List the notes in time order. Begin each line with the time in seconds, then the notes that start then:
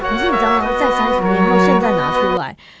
0.00 A#3 F#4 C#5 F#5
0.31 E5
0.61 B3 B4 D#5
1.21 F#3 A#4 C#5
1.81 B3 B4 D#5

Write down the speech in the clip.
可是你知道吗？在三十年后，现在拿出来，